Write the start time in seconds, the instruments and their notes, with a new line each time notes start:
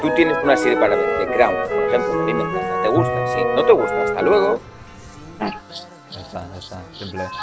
0.00 tuba B3, trombone D#4, horn B4, trumpet G#5
0.22 tuba C#4, trombone E4
0.43 tuba D#4, trombone F#4, trumpet F#5
0.62 trombone G#4
0.75 trombone A4
0.86 tuba G#3, trombone G#4, trumpet E5
1.04 tuba A#3, horn C#5
1.25 tuba B3, trombone F#4, trumpet D#5, horn D#5
1.47 tuba A#3, horn C#5
1.66 tuba G#3, trombone G#4, horn B4, trumpet E5
1.88 tuba F#3, trumpet F#5
2.10 tuba E3, trumpet C#5
2.50 tuba F#3, trombone F#4, horn A#4
2.93 tuba B2, horn B4, trumpet D#5
3.34 tuba A#3
3.77 tuba G#3, trombone G#4, trumpet F5
4.17 tuba F#3, trombone C#4, horn A#4, trumpet F#5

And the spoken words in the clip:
Tú tienes una serie para ver, The Crown, por ejemplo, que a mí me encanta. ¿Te gusta? Sí. ¿No te gusta? Hasta luego. Ya está, ya está, simple.